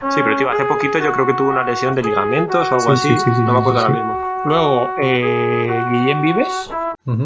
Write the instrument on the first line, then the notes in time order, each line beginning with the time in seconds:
trombone
0.01 C#4
0.50 G#4
0.99 F#4
2.03 G#4
2.48 F#4
5.21 G#4
5.68 F#4
6.71 E4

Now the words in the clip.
Sí, pero tío, hace poquito yo creo que tuvo una lesión de ligamentos o algo Sí, sí, así. sí, sí, no me acuerdo sí, ahora sí. mismo. Luego, eh, Guillem Vives